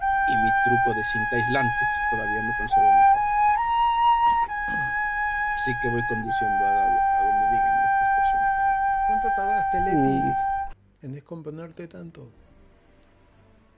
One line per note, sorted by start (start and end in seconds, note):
0.00 0.89 G5
0.89 2.68 G#5
2.69 3.13 G5
3.13 3.56 G#5
3.56 4.46 A#5
4.48 6.22 G#5
6.22 10.69 G5